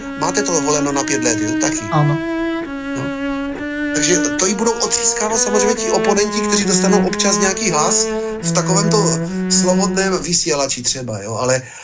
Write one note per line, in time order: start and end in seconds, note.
0.00 0.88 C#4
0.89 1.76 D#4
1.76 2.64 E4
2.65 3.53 C#4
3.59 4.41 D4
4.41 5.29 A#3
5.32 5.76 B3
5.76 6.16 A3
6.16 6.60 G#3
6.63 7.07 F#3
7.07 7.51 G#3
7.51 8.39 A3
8.42 9.27 E3
9.27 10.16 F#3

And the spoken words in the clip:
Máte to voleno na pět let, je to taky? Ano. No. Takže to jí budou odřískávat samozřejmě ti oponenti, kteří dostanou občas nějaký hlas v takovémto slobodném vysílači třeba, jo, ale,